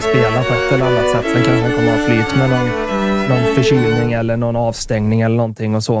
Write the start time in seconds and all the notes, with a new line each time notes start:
0.00 A3 A4 C#5 E5
0.37 A#3 F#4 F#5
0.80 B3 B4 D5
1.22 C#4 E4 A4 E5
1.64 D4 F#5
2.26 C#4
2.45 B3 B4
2.68 A3
2.86 G3 E5
3.28 A3 C#4 A4
3.67 D3 A3
3.73 F#5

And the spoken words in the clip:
spela på ett eller annat sätt. Sen kanske han kommer ha flyt med någon, någon förkylning eller någon avstängning eller någonting och så.